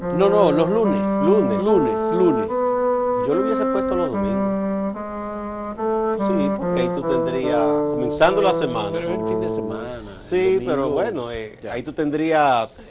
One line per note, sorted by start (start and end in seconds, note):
0.00 0.82 F3
0.82 1.64 G3
1.65 2.47 A3
2.47 3.28 B3
3.28 4.11 C4
4.12 4.93 G3
4.93 5.75 G#3
5.76 6.17 A3
6.17 6.58 G3
6.60 7.00 F3
7.00 7.40 E3
7.40 8.20 D3
8.20 9.02 E3
9.04 9.86 A2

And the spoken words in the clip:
No, no, los lunes. Lunes. Lunes, lunes. Yo lo hubiese puesto los domingos. Sí, porque ahí tú tendrías, comenzando la semana. Pero es el fin de semana. Sí, pero bueno, ahí tú tendrías